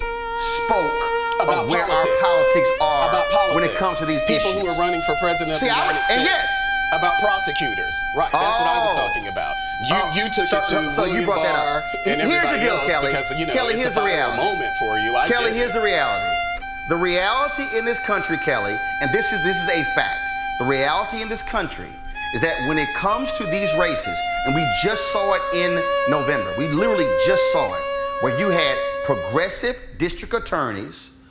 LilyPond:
\new Staff \with { instrumentName = "violin" } { \time 4/4 \tempo 4 = 65 ais'2 c''4 d''4 | dis''4 f''4 g''2~ | g''4 gis''4 g''2 | f''2. g''4~ |
g''4 f''4 g''2~ | g''1 | gis''4 dis''4 f''4 cis''4~ | cis''4 c''4 cis''2 | }